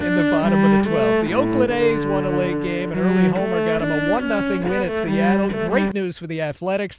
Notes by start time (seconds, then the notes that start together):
0.00 D4
0.42 G3
0.84 A3
1.28 A2
1.67 D3
2.93 F#3
3.37 A3
3.80 D4
4.19 C#4
4.68 B3
4.87 A3
5.07 G3
5.52 A3
5.70 G3